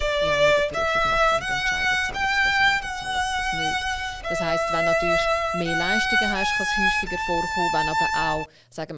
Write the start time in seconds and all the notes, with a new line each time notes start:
0.00 D5
0.73 E5
1.41 F#5
2.14 G5
2.81 F#5
4.23 E5
5.65 F#5
6.35 G#5
7.06 A5